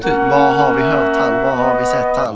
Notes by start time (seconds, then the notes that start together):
0.00 A#3 C#4 F#4 F#5
0.77 E5
1.51 B3 D#5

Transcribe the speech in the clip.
typ. Var har vi hört han? Var har vi sett han?